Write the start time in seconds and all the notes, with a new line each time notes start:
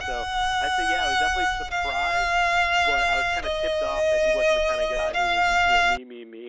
0.00 F#5
1.70 F5
3.42 D#5
5.13 F5